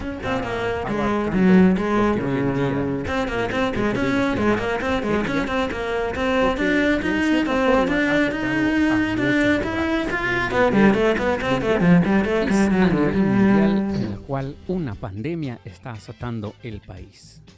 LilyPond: \new Staff \with { instrumentName = "cello" } { \time 4/4 \tempo 4 = 137 cis'8 c'8 ais4 gis4 fis4 | gis4 cis2 c'8 ais8 | c'8 gis8 cis'4 gis8 ais8 c'8 gis8 | cis'8 c'8 ais4 c'4 d'4 |
dis'4 c'4 d'4 dis'4~ | dis'4 d'4 e'4 f'4 | b8 g8 a8 b8 c'8 a8 f8 g8 | a8 g8 fis8 d8 g2 | }